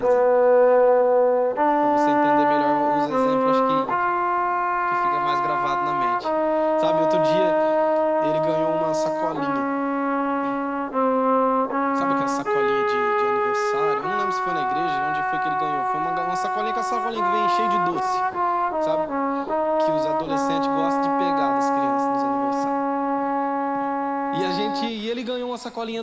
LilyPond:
\new Staff \with { instrumentName = "trombone" } { \time 4/4 \tempo 4 = 77 b2 d'2 | c'4 f'2. | dis'1 | cis'2 c'4 cis'4 |
gis'2 fis'2~ | fis'2 f'4 fis'8 f'8 | dis'8 cis'8 dis'4 cis'2~ | cis'1 | }